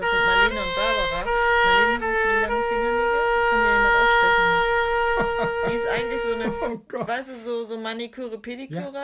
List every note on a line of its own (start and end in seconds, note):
0.01 0.50 A#4
0.50 1.24 C5
1.25 1.99 A#4
2.00 2.48 A4
2.48 6.70 A#4